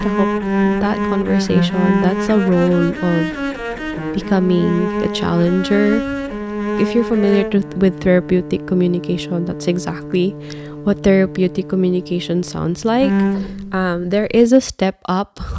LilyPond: \new Staff \with { instrumentName = "cello" } { \time 4/4 \tempo 4 = 143 gis4 g4 gis4 g8 f8 | g4 gis8 ais8 c'8 cis'8 dis'4 | cis'8 ais8 dis'8 dis8 gis2~ | gis4 cis'2 gis4~ |
gis4 a4 d2~ | d1~ | d1~ | d2. g4 | }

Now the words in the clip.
Kako, that conversation, that's a role of becoming a challenger. If you're familiar to, with therapeutic communication, that's exactly what therapeutic communication sounds like. Um, there is a step up